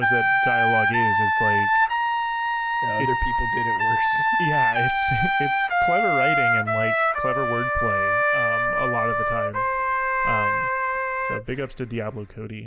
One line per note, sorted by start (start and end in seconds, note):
0.00 0.93 G5
0.93 1.88 A5
1.89 3.79 A#5
3.79 4.74 A5
4.74 5.69 G5
5.69 6.65 F5
6.66 7.13 E5
7.14 9.52 D5
9.54 11.44 C5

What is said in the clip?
of that dialogue is, it's like uh, other people did it worse. Yeah it's it's clever writing and like clever wordplay um a lot of the time um so big ups to diablo cody